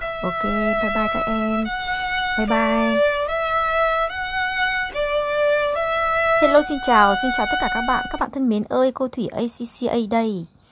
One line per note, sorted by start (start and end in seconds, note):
0.00 1.64 E5
1.64 2.47 F#5
2.47 3.28 D5
3.28 4.09 E5
4.09 4.91 F#5
4.94 5.75 D5
5.75 6.56 E5
6.56 8.20 F#5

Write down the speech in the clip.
Ok, bye bye các em. Bye bye. Hello xin chào, xin chào tất cả các bạn. Các bạn thân mến ơi, cô Thủy ACCA đây.